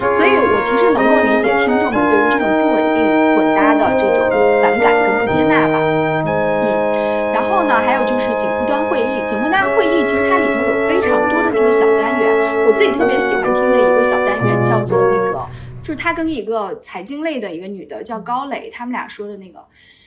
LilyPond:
<<
  \new Staff \with { instrumentName = "trumpet" } { \time 4/4 \tempo 4 = 125 cis''2 dis''4 f''8 fis''8 | gis''4 g''2.~ | g''4 f''2 g''4~ | g''4 gis''2.~ |
gis''1 | e''2. d''4 | e''2. fis''4 | d''2. cis''4 | }
  \new Staff \with { instrumentName = "horn" } { \time 4/4 gis'4 ais'4 gis'2 | ais'1 | c''2 ais'2~ | ais'4 c''2.~ |
c''1 | gis'2 a'4. gis'8 | a'2~ a'8 g'8 fis'4~ | fis'2 f'4 fis'4 | }
  \new Staff \with { instrumentName = "trombone" } { \time 4/4 f'2 dis'4 cis'8 dis'8 | f'4 dis'2.~ | dis'2 d'4 dis'4~ | dis'1~ |
dis'1 | cis'2. d'4 | cis'1 | b2 gis4 ais4 | }
  \new Staff \with { instrumentName = "tuba" } { \time 4/4 cis'8 c'8 ais4 c'4 cis'4 | d'4 dis'2~ dis'8 d'8 | c'8 ais8 gis4 ais4 dis4~ | dis4 gis2.~ |
gis1 | cis'2. b4 | a2. ais4 | b2 b,4 fis4 | }
>>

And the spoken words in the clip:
所以我其实能够理解听众们对于这种不稳定混搭的这种反感跟不接纳吧。嗯，然后呢，还有就是警护端会议，警护端会议其实它里头有非常多的那个小单元，我自己特别喜欢听的一个小单元叫做那个，就是他跟一个财经类的一个女的叫高磊，他们俩说的那个。